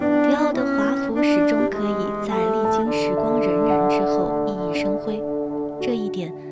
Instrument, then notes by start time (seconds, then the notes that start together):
bassoon
0.00 D4
0.55 C#4
1.14 D4
1.71 G#3
2.28 A3
2.84 D3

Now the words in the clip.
迪奥的华服始终可以在历经时光荏苒之后熠熠生辉。这一点